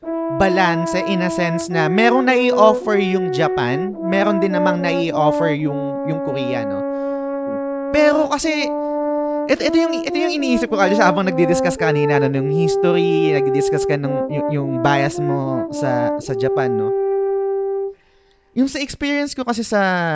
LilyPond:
\new Staff \with { instrumentName = "horn" } { \time 4/4 \tempo 4 = 107 e'2. fis'4 | b4 fis'2 e'4 | d'8 cis'8 d'4 cis'2~ | cis'2. d'4~ |
d'4 e'4 f'8 e'8 d'4 | c'4 a'4 g'2~ | g'4 c'8 d'8 e'4 f'8 e'8 | d'4 g'2. | }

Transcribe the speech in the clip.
balance in a sense na meron na i-offer yung Japan, meron din namang na i-offer yung yung Korea, no? Hmm. Pero kasi ito, ito yung ito yung iniisip ko kasi habang nagdi-discuss ka kanina no, yung history, nagdi-discuss ka ng yung, yung bias mo sa sa Japan, no? Yung sa experience ko kasi sa